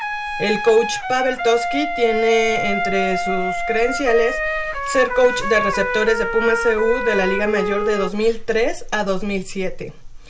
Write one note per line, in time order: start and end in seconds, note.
0.00 1.01 G#5
1.02 1.35 F#5
1.38 4.05 F5
4.05 4.73 D#5
4.73 5.07 C#5
5.09 5.41 B4
5.41 5.72 C#5
5.72 6.06 B4
6.06 6.74 A#4
6.77 7.44 B4
7.45 8.12 G#4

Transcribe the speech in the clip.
El coach Pavel Toski tiene entre sus credenciales ser coach de receptores de Pumas CU de la Liga Mayor de 2003 a 2007.